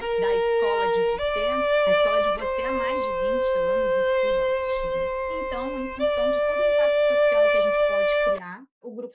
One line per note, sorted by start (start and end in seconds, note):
0.00 1.18 A#4
1.18 2.38 D5
2.39 5.99 C5
5.99 8.38 D5